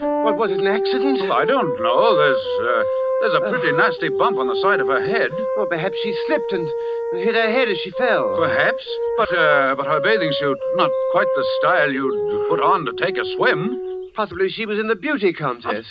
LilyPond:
\new Staff \with { instrumentName = "horn" } { \time 4/4 \tempo 4 = 136 d'4 g'2 a'8 b'8 | c''4. b'8 c''2 | b'4 g'2. | c''4 ais'2.~ |
ais'2 c''2 | ais'4 c''4 cis''2 | c''2. gis'4~ | gis'4 fis'2. | }